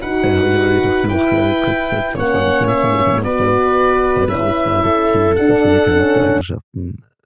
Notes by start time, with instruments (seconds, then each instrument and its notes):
0.00 tuba D#4, horn F#4, viola B4, oboe F#5
1.08 horn E4, tuba E4, oboe G5
2.15 tuba A#3, horn C#4, viola C#5, oboe F#5
2.67 oboe E5
3.23 tuba B3, horn F#4, viola B4, oboe D5
4.28 tuba C#4, horn E4, oboe E5
4.82 viola A4
5.35 horn D4, tuba D4, oboe F#5
5.90 horn C#4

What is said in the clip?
Äh, Habe ich aber jedoch noch äh, kurz äh, zwei Fragen. Zunächst mal wollte ich einmal fragen, bei der Auswahl des Teams, auf welche Charaktereigenschaften